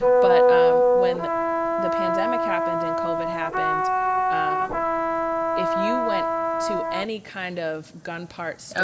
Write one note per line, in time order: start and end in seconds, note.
0.01 1.18 B3
1.18 3.52 E4
3.52 4.70 F#4
4.72 7.05 E4